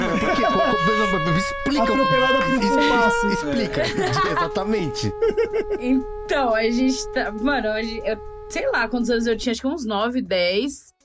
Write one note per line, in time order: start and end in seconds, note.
0.00 1.71 C#5
1.74 2.59 C5
2.59 3.45 A#4
3.45 9.44 G#4